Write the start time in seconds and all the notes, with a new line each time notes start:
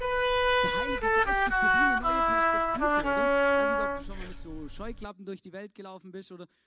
0.00 B4
1.01 A4
1.26 G4
1.50 F#4
2.03 E4
2.79 D4
3.02 C#4